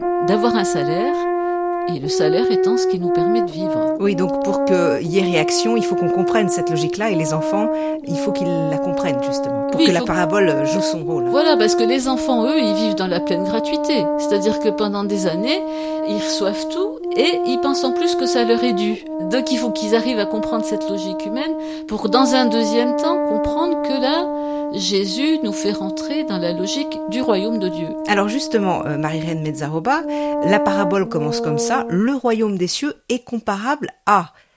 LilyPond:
\new Staff \with { instrumentName = "horn" } { \time 4/4 \tempo 4 = 60 f'2 fis'4 f'8 dis'8 | cis'4 f'2 dis'4 | cis'2 dis'4 f'4 | dis'4 d'2 dis'4~ |
dis'4 f'2 dis'4~ | dis'2 d'2~ | d'4 dis'2.~ | dis'2 d'4 ais4 | }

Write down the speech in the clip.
d'avoir un salaire et le salaire étant ce qui nous permet de vivre. Oui, donc pour qu'il y ait réaction, il faut qu'on comprenne cette logique-là et les enfants, il faut qu'ils la comprennent justement, pour Oui, que la faut- parabole joue son rôle. Voilà, parce que les enfants, eux, ils vivent dans la pleine gratuité. C'est-à-dire que pendant des années, ils reçoivent tout et ils pensent en plus que ça leur est dû. Donc il faut qu'ils arrivent à comprendre cette logique humaine pour, dans un deuxième temps, comprendre que là, Jésus nous fait rentrer dans la logique du royaume de Dieu. Alors justement, euh, Marie-Reine Mezzaroba, la parabole commence comme ça, le royaume des cieux est comparable à,